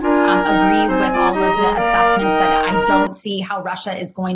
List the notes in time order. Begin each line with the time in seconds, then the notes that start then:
0.00 D4 F4 A#4 G#5
0.43 D#4 G5
0.87 C4 C5 G#5
1.13 F4 D5
1.32 D#4 G4 D#5 A#5
1.54 G#3 G#4
1.76 A#3 A#4 D5 F5
2.19 D#4 D#5 G5
2.64 A#4 A#5
2.87 D4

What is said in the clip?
Um, agree with all of the assessments that I don't see how Russia is going